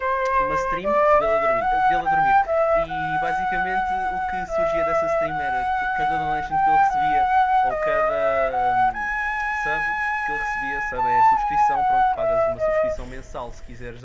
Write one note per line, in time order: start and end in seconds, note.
0.00 0.81 C5
0.83 1.21 D5
1.21 1.61 E5
1.61 2.02 F#5
2.04 2.45 G5
2.46 2.86 E5
2.87 4.48 F#5
4.48 5.27 E5
5.27 6.49 F#5
6.49 6.89 G5
6.89 7.70 F#5
7.70 8.10 D#5
8.10 8.50 E5
8.50 8.91 F#5
8.93 10.96 G#5
10.96 11.36 A5
11.36 11.74 G#5
11.74 12.15 F#5
12.15 12.56 E5
12.57 12.97 D#5